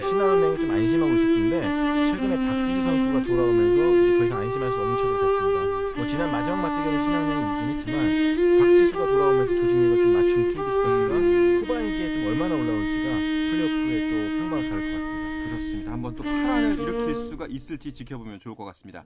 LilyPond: \new Staff \with { instrumentName = "viola" } { \time 4/4 \tempo 4 = 111 g'4 e'2 d'4 | c'2 f'2 | g'2. d'4~ | d'2~ d'8 dis'4 f'8~ |
f'8 g'4 f'2 g'8~ | g'8 f'4 dis'2~ dis'8~ | dis'1~ | dis'2 d'4 ais4 | }